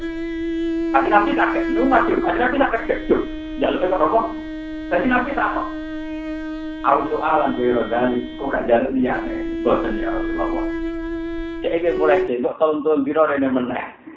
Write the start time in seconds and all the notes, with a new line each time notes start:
0.00 E4
2.73 D#4
9.12 E4
11.86 F#4